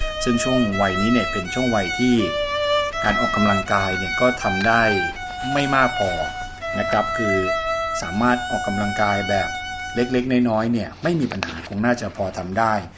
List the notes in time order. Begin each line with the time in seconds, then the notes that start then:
0.00 D#5
0.72 E5
1.44 F#5
2.18 D5
2.92 E5
3.65 F#5
4.40 G5
5.16 F#5
6.61 E5
8.02 F#5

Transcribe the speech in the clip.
ซึ่งช่วงวัยนี้เนี่ยเป็นช่วงวัยที่การออกกำลังกายเนี่ยก็ทำได้ไม่มากพอนะครับ คือสามารถออกกำลังกายแบบเล็กๆ น้อยๆเนี่ยไม่มีปัญหาคงน่าจะพอทำได้